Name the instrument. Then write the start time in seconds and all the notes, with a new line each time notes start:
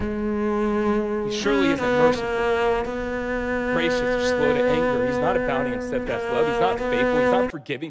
cello
0.00 G#3
1.43 C#4
1.78 B3
2.14 A#3
2.85 B3
6.08 A#3
6.78 B3